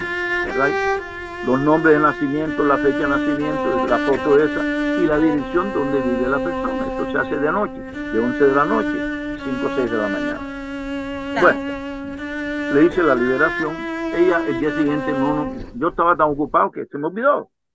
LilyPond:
\new Staff \with { instrumentName = "cello" } { \time 4/4 \tempo 4 = 123 f'4 g'4 f'2~ | f'4 d'2 c'4 | d'8 c'8 d'4. b8 c'4~ | c'1~ |
c'16 d'2. cis'8.~ | cis'16 d'4 cis'2~ cis'8.~ | cis'4 d'4. e'8 f'4 | e'2 d'8 c'4. | }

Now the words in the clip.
All Los nombres de nacimiento, la fecha de nacimiento, la foto esa y la dirección donde vive la persona. Esto se hace de noche, de 11 de la noche a 5 o 6 de la mañana. Bueno, le hice la liberación. Ella el día siguiente, no, no, yo estaba tan ocupado que se me olvidó.